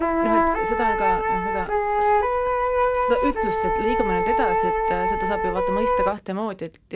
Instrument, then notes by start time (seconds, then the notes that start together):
flute
0.00 E4
0.54 A4
1.68 G#4
2.21 B4
3.34 A4
5.54 B4